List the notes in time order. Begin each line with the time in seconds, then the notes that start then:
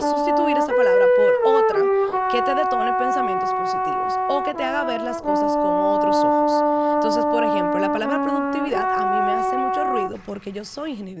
0.00 D4
0.69 B4
1.39 A4
1.73 G4
2.11 F#4
4.54 E4
5.23 D4
8.01 C#4
8.72 F#4